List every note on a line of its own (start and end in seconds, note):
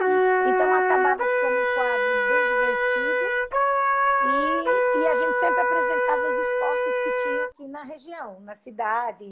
0.00 1.15 F#4
1.19 3.49 B4
3.52 4.65 C#5
4.65 7.52 B4